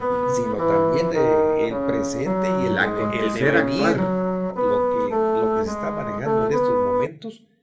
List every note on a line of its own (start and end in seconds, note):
0.00 0.54 B3
0.57 1.13 E3
1.13 1.69 D#3
1.69 2.24 C#3
2.24 2.81 F#3
2.82 3.38 G#3
3.38 3.95 C#3
3.96 4.53 F#3
4.54 5.09 B3
5.09 5.65 A3
5.65 6.21 G#3
6.24 6.51 A3
6.51 7.07 B3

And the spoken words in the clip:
sino también el presente y el, el devenir, lo que, lo que se está manejando en estos momentos,